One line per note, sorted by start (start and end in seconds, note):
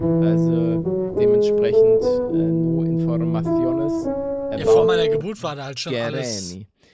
0.00 0.84 E3
0.84 1.12 F#3
1.15 1.71 G#3
1.71 2.00 A3
2.02 2.29 B3
2.29 3.44 E3
3.45 4.03 E4
4.04 4.61 C#4
4.63 5.21 A3